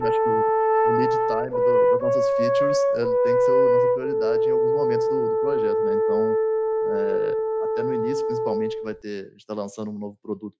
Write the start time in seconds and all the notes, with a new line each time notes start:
0.00 A4
1.51 B4
2.00 C#5
3.01 B4
4.01 A4